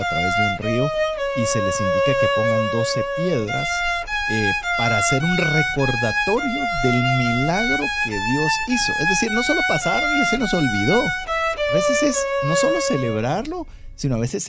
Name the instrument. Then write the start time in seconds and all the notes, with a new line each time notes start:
violin
0.00 F5
0.61 D#5
1.17 C#5
3.46 F5
4.07 G#5
4.62 F5
5.19 F#5
5.78 G#5
6.37 F5
7.52 F#5
7.81 G#5
8.11 A5
8.69 G#5
9.26 F#5
9.81 F5
10.40 F#5
11.27 E5
11.57 D5
12.13 C#5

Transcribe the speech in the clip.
a través de un río y se les indica que pongan 12 piedras eh, para hacer un recordatorio del milagro que Dios hizo. Es decir, no solo pasaron y se nos olvidó. A veces es no solo celebrarlo, sino a veces